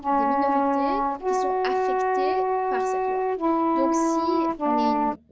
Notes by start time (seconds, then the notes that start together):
0.00 C#4
1.20 F#4
3.36 E4
4.56 D4